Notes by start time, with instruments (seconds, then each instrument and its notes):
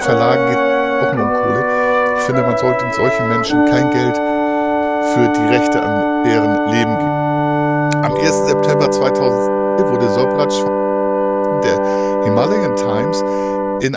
0.00 tuba A#3, trombone C#4, horn C#5, trumpet F#5
1.16 tuba B3, trombone F#4, horn B4, trumpet D5
2.30 tuba C#4, trombone E4, trumpet E5
2.90 horn A4
3.47 trombone D4, tuba D4, trumpet F#5
6.93 tuba D3
8.07 tuba G3, horn B4, trumpet G5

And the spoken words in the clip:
Verlagen geht auch nur um Kohle. Ich finde, man sollte solchen Menschen kein Geld für die Rechte an deren Leben geben. Am 1. September 2002 wurde Sobratsch von der Himalayan Times in